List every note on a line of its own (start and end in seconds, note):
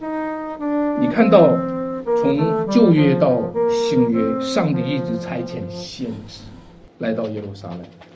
0.00 0.59 D#4
0.59 1.15 D4
1.15 2.03 C4
2.05 2.34 A#3
2.36 2.66 A3
2.66 2.94 G3
2.94 3.53 F3
3.53 4.11 A#3
4.11 4.70 C4
4.70 5.87 F3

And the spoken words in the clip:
你看到从旧约到新约，上帝一直差遣先知来到耶路撒冷。